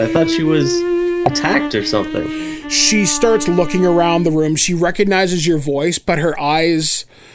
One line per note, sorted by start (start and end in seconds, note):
0.00 0.43 E4
0.43 1.28 F4
1.28 1.72 D4
1.73 2.60 D#4
2.62 4.37 D4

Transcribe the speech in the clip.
I thought she was attacked or something. She starts looking around the room. She recognizes your voice, but her eyes,